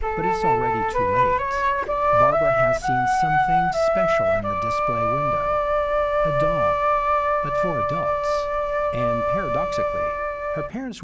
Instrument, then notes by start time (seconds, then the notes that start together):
flute
0.01 A4
0.93 B4
1.38 C#5
1.87 D5
2.32 E5
2.81 F#5
3.72 E5
4.42 D5